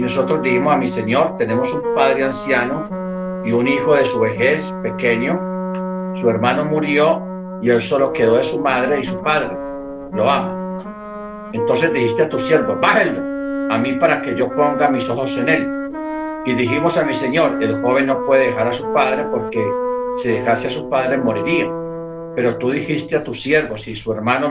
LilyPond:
\new Staff \with { instrumentName = "bassoon" } { \time 4/4 \tempo 4 = 83 fis2 b8 ais8 gis4 | fis4 b4 fis2~ | fis2. dis4 | gis8 fis16 gis16 cis4 fis4 gis4 |
ais4 c'4 cis'2 | c'4 cis'4 dis'4 e'8 dis'8 | cis'4 b4 a4 b4 | b,4 e2. | }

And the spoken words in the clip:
nosotros dijimos a mi señor, tenemos un padre anciano y un hijo de su vejez pequeño. Su hermano murió y él solo quedó de su madre y su padre. Lo ama. Entonces dijiste a tu siervo, bájenlo a mí para que yo ponga mis ojos en él. Y dijimos a mi señor, el joven no puede dejar a su padre porque si dejase a su padre moriría. Pero tú dijiste a tus siervos, si su hermano